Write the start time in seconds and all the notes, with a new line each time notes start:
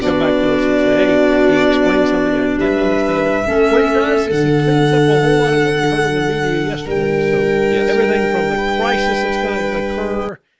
0.00 B3 D4 F#4 D5
2.56 G3 B4 E5
3.45 A3 C#4 A4
4.29 D3 D4 F#5
6.84 G3 A#4 G5
8.57 B4